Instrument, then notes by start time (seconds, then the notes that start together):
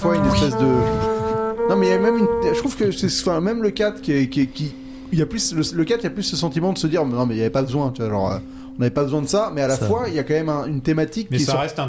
bassoon
0.00 G3
0.49 A3
1.56 A#3
2.61 C4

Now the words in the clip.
fois une espèce de. Non, mais il y a même une. Je trouve que c'est. Enfin, même le 4 qui. est- qui, est- qui... Il y a plus, le, le 4, il y a plus ce sentiment de se dire, non, mais il n'y avait pas besoin, tu vois, genre, euh, on n'avait pas besoin de ça, mais à la Ça. fois, il y a quand même un- une thématique Mais qui ça sort, reste un